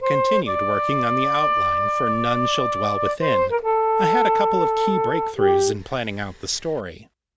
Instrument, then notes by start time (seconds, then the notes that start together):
saxophone
0.00 C5
0.44 D5
3.19 C5
3.50 A#4
3.62 A4
5.35 G4